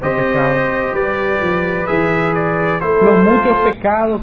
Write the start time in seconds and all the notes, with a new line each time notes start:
0.01 C4 G4 C5 D#5
0.92 G3 B4 D5
1.41 F3
1.86 E3 G#4 E5
2.34 D5
2.80 A3 E4 A4 C5
3.26 F4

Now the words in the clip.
su pecado. Los muchos pecados